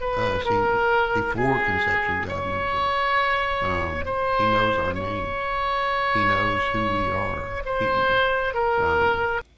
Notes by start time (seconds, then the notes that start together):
0.00 B4
0.44 A#4
1.36 G#4
2.28 C#5
4.05 C5
4.94 C#5
7.65 C5
8.54 A#4